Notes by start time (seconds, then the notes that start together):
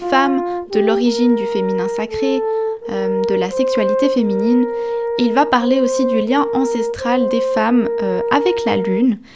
0.00 F4
0.70 G4
1.04 A#4
2.08 A4
2.81 A#4
3.49 C5
4.18 A#4
5.59 C5
6.26 A#4
6.98 C5
7.67 A#4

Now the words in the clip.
femmes, de l'origine du féminin sacré, de la sexualité féminine il va parler aussi du lien ancestral des femmes euh, avec la lune.